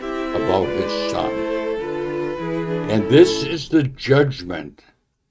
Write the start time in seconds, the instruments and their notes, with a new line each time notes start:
0.00 cello C4, viola E4, violin G4 E5
0.31 violin A4
0.58 cello G#3, viola F4, violin B4 D5
0.88 viola E4
1.16 cello A3, violin A4 C5
1.77 cello D3, viola F4, violin B4
2.37 cello E3, viola E4, violin G#4
2.67 viola D4
2.96 cello A2, viola C#4, violin E4 A4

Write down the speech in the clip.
about his Son. And this is the judgment